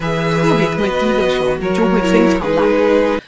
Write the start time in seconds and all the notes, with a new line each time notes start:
0.00 E3 G#4 B4 E5
0.77 B3 F#4 D#5
1.60 F#3 A#4 C#5
2.01 E4
2.39 G#3 D#4 G#4 B4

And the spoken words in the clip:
特别特别低的时候，你就会非常懒。